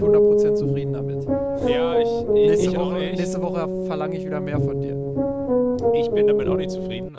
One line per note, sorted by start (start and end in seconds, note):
0.00 0.61 G#3
0.61 1.26 C#3
1.28 1.60 C#4
1.62 1.92 B3
1.92 2.24 A#3
2.26 2.59 G#3
2.60 4.53 F#3
4.53 5.15 C#3
5.15 5.47 C#4
5.47 5.79 B3
5.82 6.10 A#3
6.10 6.43 G#3
6.45 7.09 F#3